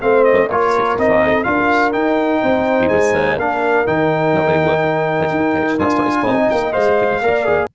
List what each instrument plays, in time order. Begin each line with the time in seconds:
0.00 tuba A3, trombone C4, horn C5, trumpet F5
0.24 trumpet D#5
0.47 tuba A#3, trombone F4, horn A#4, trumpet C#5
0.97 tuba C4, trombone D#4, trumpet D#5
1.23 horn A4
1.43 tuba D4, trombone F4, horn A#4, trumpet F5
1.92 trombone D#4, tuba D#4, trumpet G5
2.41 tuba C4, horn C5
2.88 tuba G#3, trumpet G#5
3.36 tuba A#3, trombone D4, horn A#4, trumpet F5
3.85 tuba D#3, trombone D#4, trumpet G5
5.30 tuba D#4
5.78 tuba D4, trombone F4, trumpet G#5
6.22 tuba C4, trombone D#4, horn D#5
6.50 tuba A#3, trumpet G5
6.72 tuba G#3, trombone C5, trumpet F5
7.21 tuba A#3, trombone A#4, horn D5
7.45 trombone G#4